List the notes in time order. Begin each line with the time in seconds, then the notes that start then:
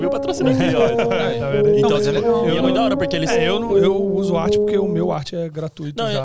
0.00 C#4
0.40 C4
0.74 A#3
1.51 G#3
2.22 A#3
2.59 C4
2.93 C#4
3.29 A#3
3.69 G3
4.41 G#3